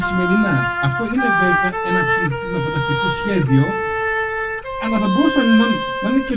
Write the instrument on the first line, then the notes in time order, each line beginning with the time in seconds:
oboe
0.00 F4
1.16 G4
1.72 A4
2.30 A#4
3.47 A4
4.64 C5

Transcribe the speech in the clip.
σημερινά. Αυτό είναι βέβαια ένα, ψη- ένα φανταστικό σχέδιο, αλλά θα μπορούσε να, να είναι και